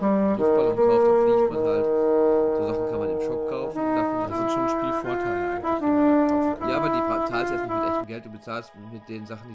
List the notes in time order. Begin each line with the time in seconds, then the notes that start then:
0.00 G3
0.37 D#3
0.75 A#3
1.50 D#3
3.74 D#4
4.29 E4
5.04 F4
5.62 E4
5.80 D4
6.60 E4
7.31 F4
7.68 E4